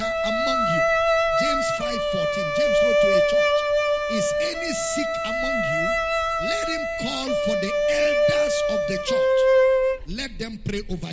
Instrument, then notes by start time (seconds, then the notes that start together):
violin
0.00 E5
1.80 D5
4.53 E5
7.26 D5
9.07 C5